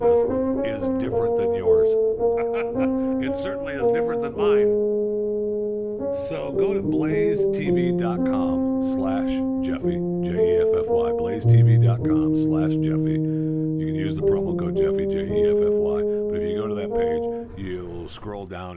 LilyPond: \new Staff \with { instrumentName = "tuba" } { \time 4/4 \tempo 4 = 110 ais8 c'8 cis'8 c'8 ais4 a4 | ais4 c'4 cis'4 ais4 | gis2. cis'4 | g8 dis8 gis8 g8 f4 c'4~ |
c'2 f4 a4 | ais4 ais,4 dis2~ | dis2 g8 f8 g4 | gis2. ais4 | }